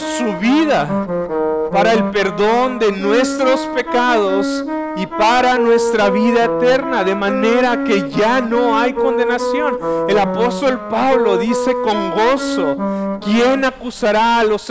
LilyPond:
\new Staff \with { instrumentName = "bassoon" } { \time 4/4 \tempo 4 = 141 dis'4 gis4 g8 f8 dis4 | f8 g8 gis2 cis'4 | dis'4 e'8 dis'8 cis'4 dis'4 | e'4 ais4 b4 e4 |
e'4 c'4 cis'4 gis4 | cis'4 ais4 b4 e4 | fis4 gis4 ais4 b4 | e'4 cis'4 g4 gis4 | }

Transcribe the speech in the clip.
su vida para el perdón de nuestros pecados y para nuestra vida eterna, de manera que ya no hay condenación. El apóstol Pablo dice con gozo, ¿Quién acusará a los